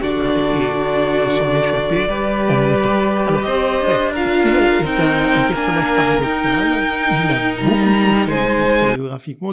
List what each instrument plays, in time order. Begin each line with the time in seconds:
0.00 cello D3, viola D4, violin F#4 D5
2.07 cello G3, viola G4, violin B4
3.41 cello C4, violin C5 D#5
3.80 cello D4
4.12 viola F4, violin A#4 F5
4.82 cello C4, viola D#4, violin G5
5.53 cello A#3, viola D4, violin G#5
6.21 viola D#4, cello D#4, violin G5
7.57 cello G3, violin A#5
8.27 cello G#3, violin C5 G#5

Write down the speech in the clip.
hein, et de s'en échapper en montant. Alors, c'est c'est est un, personnage paradoxal. Il a beaucoup souffert historiographiquement